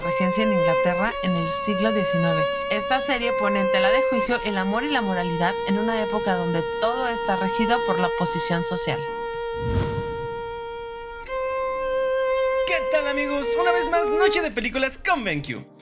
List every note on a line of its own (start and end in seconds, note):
0.00 1.07 C5
1.10 3.21 C#5
3.21 4.28 C5
4.29 11.25 A#4
11.26 13.39 C5
13.39 13.92 A#4
13.92 14.46 G#4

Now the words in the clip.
regencia en Inglaterra en el siglo XIX. Esta serie pone en tela de juicio el amor y la moralidad en una época donde todo está regido por la posición social. ¿Qué tal amigos? Una vez más, Noche de Películas con BenQ.